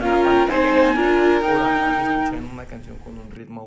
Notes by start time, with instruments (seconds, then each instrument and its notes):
0.00 cello C#4, viola F4, violin A#4, flute F5
0.23 flute G5
0.47 cello C4, viola D#4, violin C5, flute G#5
0.95 cello D4, viola F4, violin A#4
1.41 cello D#4, viola D#4, flute G5